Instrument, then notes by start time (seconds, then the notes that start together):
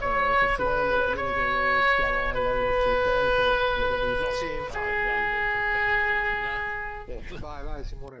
oboe
0.00 C#5
0.58 B4
1.16 C#5
2.34 B4
4.73 G#4